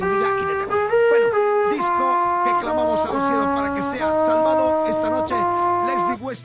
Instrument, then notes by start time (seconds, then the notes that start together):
trombone
0.01 G4
0.70 G#4
0.89 A#4
1.32 G#4
1.77 F4
2.64 D#4
3.11 C#4
3.98 D#4
5.29 F4